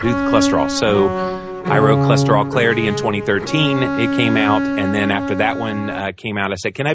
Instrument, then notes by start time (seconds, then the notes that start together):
double bass
0.03 C#4
0.85 F#3
1.68 C#3
2.56 G#3
3.45 C#4